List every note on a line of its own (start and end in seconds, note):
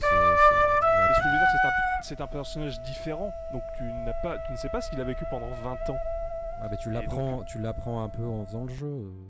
0.02 0.81 D5
0.81 1.20 E5
1.20 2.00 F#5
2.00 8.78 E5